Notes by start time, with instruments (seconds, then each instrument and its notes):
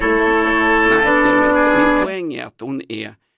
0.00 bassoon A3, clarinet E4, oboe A4, flute C#5
1.03 bassoon B3, clarinet D4, flute D5
1.53 oboe G#4